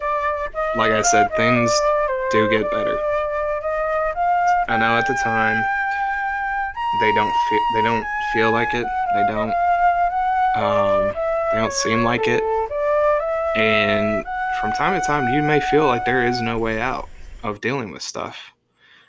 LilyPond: \new Staff \with { instrumentName = "flute" } { \time 4/4 \tempo 4 = 116 d''4 dis''4 f''8 dis''8 d''4 | c''4 d''2 dis''4 | f''4 g''2.~ | g''4 ais''2~ ais''8 gis''8~ |
gis''4 fis''8 f''8 dis''16 f''4~ f''16 fis''8~ | fis''8 d''4 e''4 cis''4 a'8~ | a'8 d''4 e''2 fis''8~ | fis''1 | }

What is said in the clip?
like I said, things do get better I know at the time they don't feel they don't feel like it. They don't um they don't seem like it. And from time to time you may feel like there is no way out of dealing with stuff.